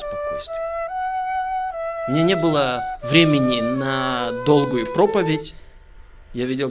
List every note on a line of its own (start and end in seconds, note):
0.00 0.43 D5
0.46 0.88 E5
0.88 1.71 F#5
1.71 2.53 E5
2.53 2.96 F#5
3.01 3.76 D5
3.76 4.17 C#5
4.17 5.02 B4
5.04 5.46 A4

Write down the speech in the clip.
спокойствия. Меня не было времени на долгую проповедь. Я видел,